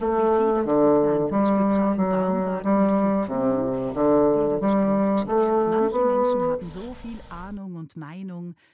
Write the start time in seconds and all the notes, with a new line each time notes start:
0.00 A3
0.64 D3
1.30 G3
1.96 F#3
2.63 G3
3.27 C3
3.94 D3
4.60 G3
5.26 A3
5.91 B3